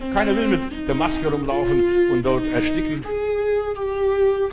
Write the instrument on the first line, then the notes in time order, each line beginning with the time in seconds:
viola
0.00 C4
0.71 D#4
1.50 F4
2.23 D#4
3.03 G#4
3.75 G4